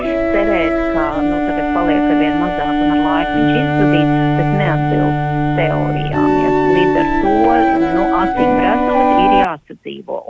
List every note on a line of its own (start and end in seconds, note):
0.00 1.12 C#4
0.00 1.10 E4
0.00 8.34 A4
0.00 1.11 E5
1.10 6.10 D4
1.10 3.33 D4
1.10 6.11 F#5
3.33 6.11 D3
6.11 7.20 D4
6.11 6.96 F#4
6.11 7.22 A5
6.96 8.34 E4
7.20 8.31 C#4
7.20 7.78 G5
7.79 8.90 F#5
8.34 9.44 B3
8.34 9.44 D4
8.34 9.44 B4
8.92 9.44 G5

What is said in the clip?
cerēt, ka nu, tagad paliek ar vien mazāk un ar laiku viņš izzudīs, tas neatbilst teorijām. Ja. Līdz ar to, nu, acīm redzot, ir jāsadzīvo.